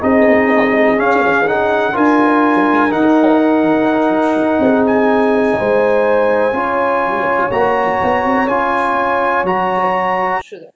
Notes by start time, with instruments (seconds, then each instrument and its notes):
0.00 tuba C4, trombone D#4, horn G#4, trumpet D#5
0.96 trombone C#4, tuba C#4, trumpet F5
1.45 trombone D#4, trumpet F#5
1.92 tuba D4, trombone F4, horn A#4, trumpet G#5
2.90 trombone D#4, tuba D#4, trumpet F#5
4.58 tuba C4, horn G#4
4.86 trumpet G#5
5.58 tuba G#3, horn C5
6.52 tuba C#4, trombone F4, horn C#5
7.50 tuba A#3, trombone F#4, trumpet A#5
8.03 tuba B3
8.24 tuba C4
8.47 tuba C#4, trombone F4, trumpet G#5
9.43 tuba F#3, trombone F#4, trumpet A#5